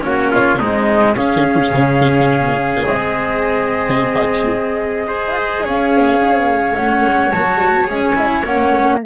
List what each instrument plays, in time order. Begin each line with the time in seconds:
0.00 double bass A#3, cello C#4, trumpet F#4, flute C#5
0.31 trumpet F4
0.59 cello G#3, double bass C4, trumpet D#4, flute D#5
1.13 double bass C#4, cello C#4, trumpet G#4, flute F5
1.70 double bass C#3
2.84 double bass G#3, cello C4, flute D#5
5.07 cello G#4, trumpet C5
5.64 double bass C#4, trumpet C#5, flute F5
6.75 double bass A3, cello C#4, flute F#5
7.04 double bass G#3
7.31 double bass F#3, cello F#4, flute A5
7.84 double bass C#4, cello G#4, flute G#5
8.15 cello E4
8.43 double bass A#3, cello C#4, flute F#5